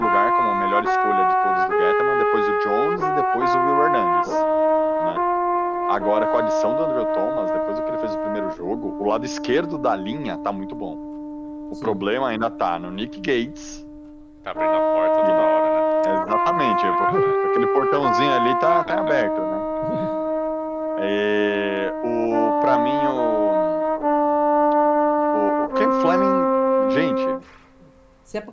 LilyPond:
\new Staff \with { instrumentName = "trombone" } { \time 4/4 \tempo 4 = 70 f'4 fis'4 gis'4. fis'8 | f'4 dis'4 f'4 dis'4~ | dis'2 d'2~ | d'1~ |
d'4 dis'2 f'4 | g'4 f'4 dis'2~ | dis'2 d'4 dis'4 | d'2 c'2 | }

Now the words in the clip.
lugar, como a melhor escolha de todas do Gettman, depois o Jones e depois o Will Hernandez, né? Agora, com a adição do Andrew Thomas, depois do que ele fez no primeiro jogo, o lado esquerdo da linha tá muito bom. O Sim. problema ainda tá no Nick Gates. Tá abrindo a porta toda hora, né? Exatamente. Sacanagem. Aquele portãozinho ali tá, tá aberto, né? É, o, pra mim, o, o, o Ken Fleming, gente, Se é pra